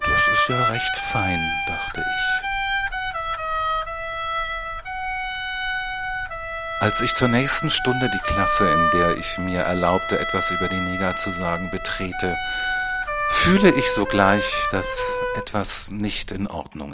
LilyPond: \new Staff \with { instrumentName = "oboe" } { \time 4/4 \tempo 4 = 124 d''4 e''8 fis''8 g''2 | fis''4 g''4 fis''8 e''8 dis''4 | e''2 fis''2~ | fis''4 e''2. |
fis''4 d''2 e''4~ | e''1~ | e''4 fis''2 d''4 | b'4 c''4 d''8 c''8 b'4 | }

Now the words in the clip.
das ist ja recht fein, dachte ich. Als ich zur nächsten Stunde die Klasse, in der ich mir erlaubte, etwas über die Neger zu sagen, betrete, fühle ich sogleich, dass etwas nicht in Ordnung